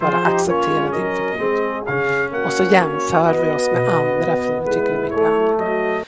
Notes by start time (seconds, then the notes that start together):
0.00 F3 F4 G#4 C5
0.23 D#4 G4
0.46 A#3 C#4 F4 C#5
0.68 G#3
0.91 F#3 A#4 D#5
1.38 G#3 C4 G#4
1.85 C#3 C#4 F5
2.30 A#3 F#4 F#5
2.79 C#5
3.24 B3 D#5
3.73 B2
4.16 B3
4.65 G#3 E4 B4
5.09 A3 C#5
5.56 F#3 F#4 D#5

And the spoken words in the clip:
vara accepterad inför Gud. Och så jämför vi oss med andra för vi tycker det är mycket andliga.